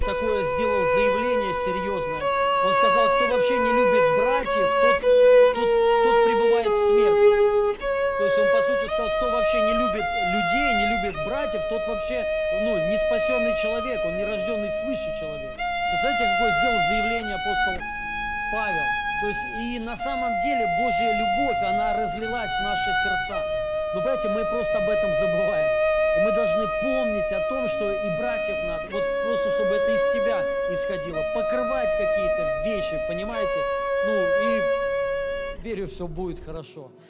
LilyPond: \new Staff \with { instrumentName = "violin" } { \time 4/4 \tempo 4 = 54 b'2 cis''4 b'4 | cis''8 b'8 ais'4 gis'4 cis''4 | dis''4 f''4 dis''2~ | dis''2 f''4. fis''8 |
gis''2 f''2 | fis''4 dis''2.~ | dis''2 cis''2 | dis''2 cis''2 | }